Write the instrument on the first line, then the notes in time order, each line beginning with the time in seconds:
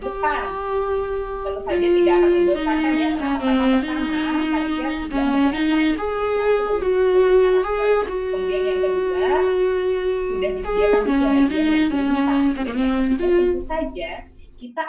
viola
0.01 G4
1.70 F4
2.55 D#4
3.19 C#4
3.40 C4
3.82 D#4
5.10 C#4
5.53 D#4
5.97 G#4
6.81 F#4
7.64 G#4
8.08 F#4
10.64 G#4
11.06 C#4
11.50 D#4
11.90 C#4
12.55 C4
12.66 A#3
12.74 C4
13.19 F4